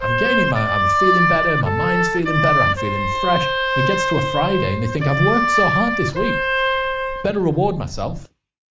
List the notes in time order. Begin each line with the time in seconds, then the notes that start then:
0.00 C5
0.54 D5
1.64 A4
2.25 D5
2.76 C5
5.00 D5
6.14 C5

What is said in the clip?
I'm getting it. My, I'm feeling better. My mind's feeling better. I'm feeling fresh. And it gets to a Friday, and they think I've worked so hard this week. Better reward myself